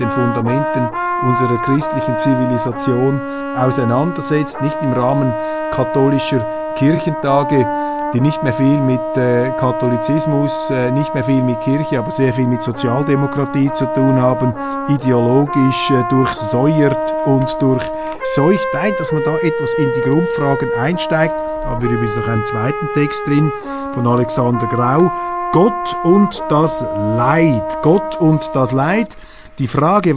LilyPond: \new Staff \with { instrumentName = "trombone" } { \time 4/4 \tempo 4 = 66 cis'8 dis'8 f'4 dis'4 cis'4~ | cis'4 dis'2. | d'4 dis'2.~ | dis'2 cis'4 dis'4 |
cis'8 dis'8 f'4 dis'2 | c''4 ais'2 dis'4 | gis'2 cis'8 dis'8 f'4~ | f'4 dis'2. | }